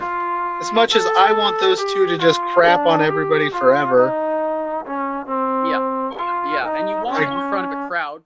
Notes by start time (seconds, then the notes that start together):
0.00 F4
0.91 A4
1.77 G4
2.19 F4
2.65 D4
3.08 G4
3.53 F4
3.97 D#4
4.86 C#4
5.26 C4
6.18 F4
6.63 D#4
7.07 C#4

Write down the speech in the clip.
it. As much as I want those two to just crap on everybody forever, Yeah, yeah, and you want it in front of a crowd